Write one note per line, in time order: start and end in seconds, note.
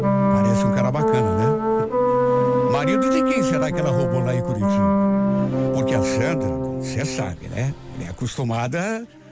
0.00 0.91 G3
0.96 1.87 A3
1.89 2.79 B3
2.79 3.69 C4
3.69 4.59 F3
4.59 5.49 G3
5.49 7.31 C3